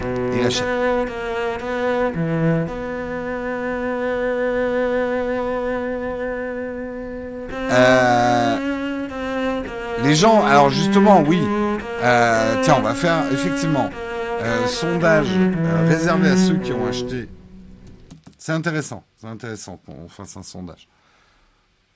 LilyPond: \new Staff \with { instrumentName = "cello" } { \time 4/4 \tempo 4 = 112 b,4 b4 ais4 b4 | e4 b2.~ | b1~ | b2 c'4 cis'4~ |
cis'4 c'4 ais4 gis4 | g4 gis4 ais4 c'4 | cis'2 ais4 b8 ais8 | gis8 fis8 e4 fis4 b,4 | }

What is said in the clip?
il achète. Euh, les gens, alors justement, oui. Euh, tiens, on va faire effectivement euh, sondage euh, réservé à ceux qui ont acheté. C'est intéressant, c'est intéressant qu'on fasse un sondage.